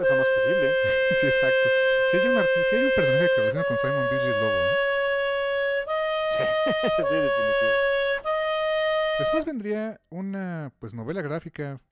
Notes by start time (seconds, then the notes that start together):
0.00 C5
3.55 C#5
5.86 D#5
7.02 C#5
8.24 D#5